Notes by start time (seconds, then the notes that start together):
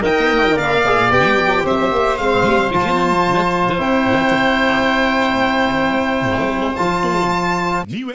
0.00 D#4 A#4 D#5 G5
0.55 A#3 D5 F5
0.85 G#4
1.10 B3 G4 G5
1.64 C4 C5 E5
1.91 A#3
2.17 G#3 C4 F5
2.45 G3
2.69 F3 F4 A5
3.77 C4 E4 G5
6.75 F3 F4 A5